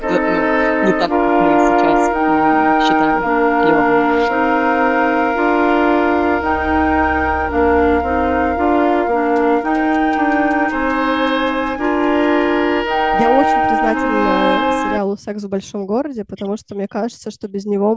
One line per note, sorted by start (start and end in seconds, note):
0.00 1.07 C4
0.00 1.07 D#4
0.00 1.08 A4
0.00 1.07 D#5
1.07 2.11 D4
1.07 2.13 F4
1.07 10.71 A#4
1.07 2.13 F5
2.11 3.18 D#4
2.11 3.21 D#4
2.11 3.20 G5
3.21 4.27 A#3
3.21 4.28 D4
3.21 6.43 F5
4.27 5.34 C4
4.27 5.34 D#4
5.34 6.41 D4
5.34 6.41 F4
6.41 7.48 D#4
6.41 7.50 G5
7.48 8.02 A#3
7.48 8.02 D4
7.48 9.63 F5
8.02 8.56 C4
8.02 8.56 D#4
8.56 9.07 D4
8.56 9.09 F4
9.07 9.60 A#3
9.07 9.62 D4
9.62 11.76 D#4
9.62 10.16 D#4
9.62 10.71 G5
10.16 10.70 D4
10.71 11.77 C4
10.71 11.78 C5
10.71 12.85 G#5
11.77 12.84 D4
11.77 12.85 F4
11.77 13.93 A#4
12.84 13.91 D#4
12.84 14.98 D#4
12.84 13.91 G5
13.91 14.98 C4
13.91 14.98 C5
13.91 14.98 G#5